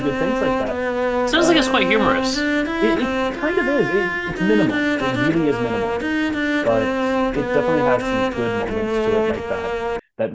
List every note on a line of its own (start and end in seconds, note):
0.00 0.67 C4
0.67 1.34 B3
1.35 2.34 C4
2.34 2.65 D4
2.65 2.99 E4
2.99 3.33 C4
3.34 4.34 F4
4.36 4.69 D#4
4.69 5.00 D4
5.00 5.15 C4
5.15 5.32 D4
5.34 6.00 A#3
6.00 6.33 D#4
6.33 6.66 D4
6.67 7.34 C4
7.35 8.00 B3
8.00 8.32 C4
8.32 8.65 A#3
8.69 9.35 A3
9.35 9.99 A#3